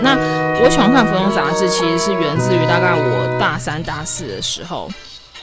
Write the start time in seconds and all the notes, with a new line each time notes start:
0.00 D#3 F#4 B4 D#5
0.61 E3
1.18 F#3 E4 A#4 C#5
1.48 D#4
1.81 E4
2.33 B2 D#4 F#4 B4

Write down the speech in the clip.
那我喜欢看服装杂志，其实是源自于大概我大三大四的时候。